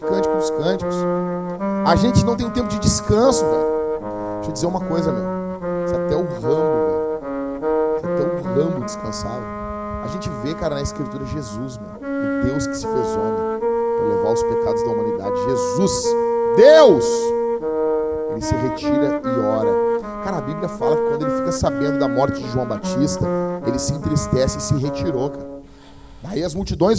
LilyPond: \new Staff \with { instrumentName = "bassoon" } { \time 4/4 \tempo 4 = 75 dis4 f4 g4 gis4 | dis4 gis,4 fis4 f4 | dis4 cis8 dis8 f8 fis8 gis4~ | gis2. cis'4 |
a4 ais2 b4 | ais2 dis4 dis'8 d'8 | c'8 ais8 gis4 ais8 c'8 cis'4 | gis8 fis8 f8 cis8 gis4 cis4 | }